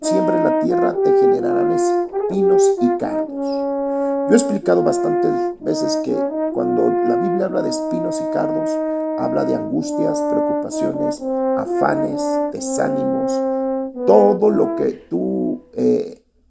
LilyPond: \new Staff \with { instrumentName = "horn" } { \time 4/4 \tempo 4 = 129 dis'4. f'8 g'4 f'4~ | f'8 g'16 gis'16 g'4 f'8 dis'8 cis'4~ | cis'2 f'2 | dis'4 cis'8 dis'8 f'2 |
dis'1~ | dis'4 d'2 dis'8 d'8 | c'4 f'8 dis'8 d'4 c'4~ | c'2 b4 e'4 | }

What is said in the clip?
siembres la tierra, te generarán espinos y cardos. Yo he explicado bastantes veces que cuando la Biblia habla de espinos y cardos, habla de angustias, preocupaciones, afanes, desánimos, todo lo que tú, eh,